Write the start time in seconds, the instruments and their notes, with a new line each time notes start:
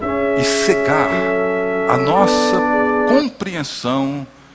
0.00 tuba C#4, trombone C#4, horn G#4, trumpet E5
1.10 tuba F#3, horn A4
2.14 tuba B3, trombone D4, trumpet D5
2.70 horn G#4